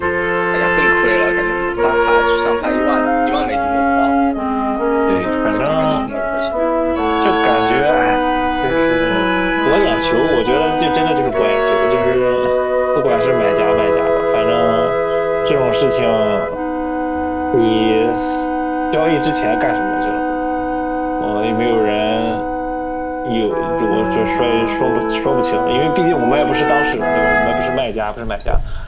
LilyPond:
<<
  \new Staff \with { instrumentName = "flute" } { \time 4/4 \tempo 4 = 69 c''2 cis''4 dis''8 f''16 fis''16 | f''4 dis''2 e''4 | fis''2 gis''2 | fis''4 e''4 dis''4 e''4~ |
e''2. fis''4~ | fis''1~ | fis''2. gis''4~ | gis''4 fis''2 e''4 | }
  \new Staff \with { instrumentName = "oboe" } { \time 4/4 a'2 ais'4 gis'4~ | gis'1 | cis''4 b'2.~ | b'4 cis''4 b'2~ |
b'1~ | b'1~ | b'1~ | b'2~ b'8 a'8 gis'4 | }
  \new Staff \with { instrumentName = "clarinet" } { \time 4/4 f'2. dis'4 | cis'4 c'8 cis'8 dis'8 c'8 cis'8 e'8~ | e'4 dis'4 e'2 | dis'4 fis'2 gis'4~ |
gis'2. dis'4~ | dis'1~ | dis'2. e'4~ | e'2 dis'4 b4 | }
  \new Staff \with { instrumentName = "bassoon" } { \time 4/4 f2 ais4 c'4 | cis'4 gis8 ais8 c'8 gis8 cis'8 b8 | a4 b4 e8 fis8 gis8 e8 | b4 ais4 b4 e4~ |
e2. b4~ | b1~ | b2. e8 fis8 | gis8 a8 b4 b,4 e4 | }
>>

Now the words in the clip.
哎呀更亏了，感觉这张卡去上拍一万一万美金都不到，啊，对，反正就这么一回事，就感觉哎，就是博眼球，我觉得就真的就是博眼球，就是不管是买家卖家吧，反正这种事情，你交易之前干什么去了，对吧？我也没有人。有就我就说说不说不清，因为毕竟我们也不是当事人，对吧？我们不是卖家，不是买家。